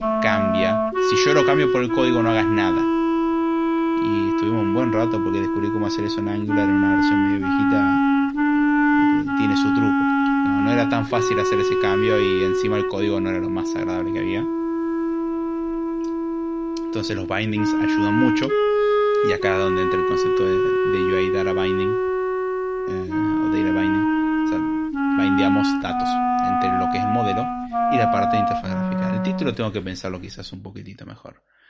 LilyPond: \new Staff \with { instrumentName = "clarinet" } { \time 4/4 \tempo 4 = 65 a4 fis'4 e'2~ | e'2. d'4 | cis'4 d'4 cis'2 | fis'2 e'2~ |
e'2. dis'4 | gis'4 fis'2.~ | fis'4 dis'2 cis'4 | b2 ais4 fis4 | }